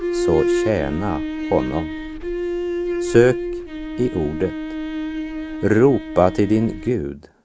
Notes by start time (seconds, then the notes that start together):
0.00 F4
0.73 D#4
2.21 F4
3.66 D#4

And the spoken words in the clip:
så tjäna honom. Sök i ordet. Ropa till din Gud